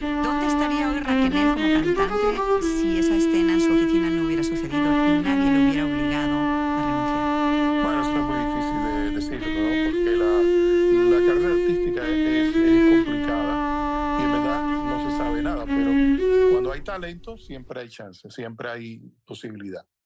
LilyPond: \new Staff \with { instrumentName = "viola" } { \time 4/4 \tempo 4 = 115 d'2 c'8 d'8 dis'8 f'16 g'16 | gis'8 g'8 e'2.~ | e'4 d'4 cis'4 d'4~ | d'1~ |
d'2 dis'4 f'4~ | f'2. dis'4 | e'4 d'2.~ | d'2 cis'4 fis'4 | }